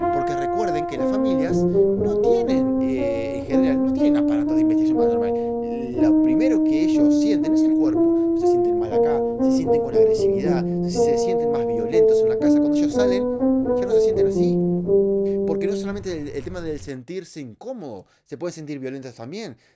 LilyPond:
\new Staff \with { instrumentName = "tuba" } { \time 4/4 \tempo 4 = 121 f'2 c'4 f8 g8 | gis8 ais8 c'4 cis'4 c'4 | d'4 dis'4 ais2 | dis'2 d'4 dis'4 |
e'4 f'4 ais4 c'8 ais8 | a8 g8 f4 ais2 | a4 d'4 b4 c'8 b8 | a8 g8 f4 g2 | }